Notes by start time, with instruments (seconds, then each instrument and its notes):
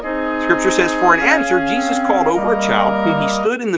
0.00 bassoon C4, clarinet D#4, oboe G#4, flute D#5
1.16 clarinet C#4, bassoon C#4, flute F5
1.72 clarinet C4
2.33 bassoon G3, clarinet A#3, oboe A#4, flute D#5